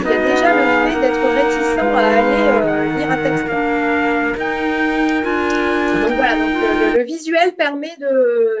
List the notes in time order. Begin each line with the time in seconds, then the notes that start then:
0.00 B3 D#4 F#4 D#5
0.46 G#4 F5
0.87 A#3 A#4 F#5
1.76 G#3 B4 F5
2.62 D#3 A#4 F#5
3.46 A#3 D4 F5
4.37 D#4 G5
5.22 D4 F4 G#5
6.10 D#4 G5
6.52 F4